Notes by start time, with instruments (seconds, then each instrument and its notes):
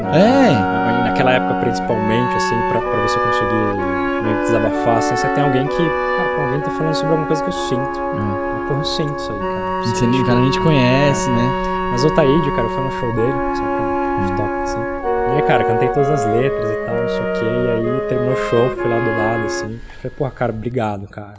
0.00 bassoon F#3, clarinet C#4, oboe A#4, flute F#5
1.88 clarinet F#4, oboe C#5, flute A5
2.79 bassoon B3, oboe D5, flute G#5
3.74 bassoon C#4, clarinet F4, oboe C#5
4.22 bassoon D4, oboe B4
4.70 clarinet F#4, oboe A4, flute F#5
5.17 bassoon C#4
5.64 bassoon B3, oboe D5, flute G#5
6.58 bassoon C#4, oboe C#5
7.51 bassoon C#3, clarinet F4
9.37 bassoon F#3, clarinet F#4, flute A#5
13.13 bassoon C#4, clarinet F4, flute G#5
15.01 bassoon A#3, clarinet F#4, flute F#5
15.94 bassoon G#3, clarinet G#4, flute F5
16.42 flute D#5
16.88 bassoon F#3, clarinet A#4
17.81 bassoon G#3, clarinet G#4
18.29 oboe C5
18.52 clarinet F#4
18.75 bassoon C#3, clarinet F4, oboe G#4, flute C#5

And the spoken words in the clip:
Na, é! Na, naquela época, principalmente, assim, pra, pra você conseguir meio que desabafar, assim, você tem alguém que. Cara, pô, alguém tá falando sobre alguma coisa que eu sinto. É. é porra, eu sinto isso aí, cara. Você, o cara a gente conhece, é, né? É. Mas o Taíde, cara, eu fui no show dele, só pra off-topic, assim. E aí, cara, cantei todas as letras e tal, não sei o quê. E aí terminou o show, fui lá do lado, assim. Falei, porra, cara, obrigado, cara.